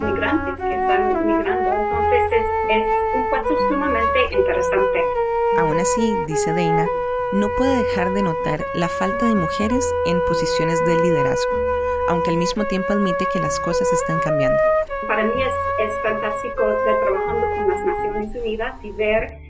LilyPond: \new Staff \with { instrumentName = "flute" } { \time 4/4 \tempo 4 = 105 cis'4 fis'4 e'8 fis'8 gis'4 | a'2 b'8 cis''4 b'8~ | b'4 ais'4 b'8 ais'8 gis'4 | b'2. cis''4~ |
cis''4 b'2.~ | b'2 cis''2 | b'8 cis''8 dis''4 cis''2~ | cis''4 c''4 gis'2 | }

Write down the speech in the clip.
migrantes que están migrando. Entonces es, es un puesto sumamente interesante. Aún así, dice Deina, no puede dejar de notar la falta de mujeres en posiciones de liderazgo, aunque al mismo tiempo admite que las cosas están cambiando. Para mí es, es fantástico estar trabajando con las Naciones Unidas y ver